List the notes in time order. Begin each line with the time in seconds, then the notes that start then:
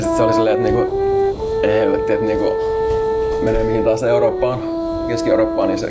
0.01 E4
0.46 F#4
0.89 G4
1.38 A4
4.08 G#4
4.28 F#4
4.52 E4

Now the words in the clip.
sitten se oli silleen, että niinku, helvetti, että niinku, menee mihin taas Eurooppaan, Keski-Eurooppaan, niin se